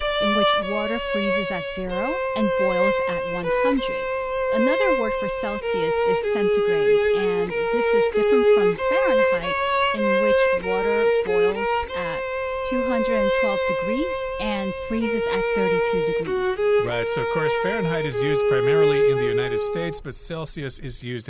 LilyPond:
\new Staff \with { instrumentName = "violin" } { \time 4/4 \tempo 4 = 96 d''4 cis''2 c''4~ | c''4. b'8 c''2~ | c''4 ais'4 gis'2 | ais'4 gis'4 c''4 cis''4 |
c''4 ais'4 gis'8 ais'8 c''4~ | c''1 | ais'2 fis'8 gis'8 ais'4~ | ais'4 gis'2. | }